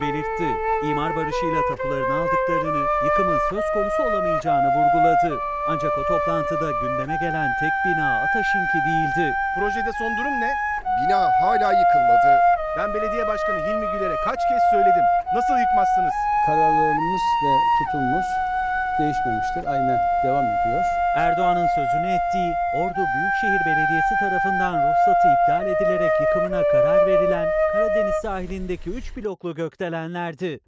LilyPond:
\new Staff \with { instrumentName = "flute" } { \time 4/4 \tempo 4 = 68 a'4. b'8 c''4 d''4 | dis''4 f''4 d''2 | g''2.~ g''16 gis''8.~ | gis''16 fis''4 f''4 dis''4.~ dis''16~ |
dis''16 f''4 fis''4 gis''4 ais''8.~ | ais''16 fis''2 f''4.~ f''16~ | f''2 g''2 | f''4 dis''4 d''4 dis''4 | }